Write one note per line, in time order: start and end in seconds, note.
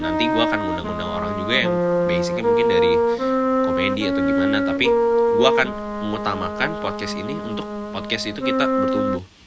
0.00 0.80 D#4
0.83 1.61 G#3
1.61 2.41 F3
2.41 3.17 A#3
3.17 3.97 C4
3.99 4.79 C#4
4.83 5.62 A#3
5.62 8.39 G#3
8.39 9.19 C4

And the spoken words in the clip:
nanti gue akan ngundang-ngundang orang juga yang basicnya mungkin dari komedi atau gimana. Tapi gue akan mengutamakan podcast ini untuk podcast itu kita bertumbuh.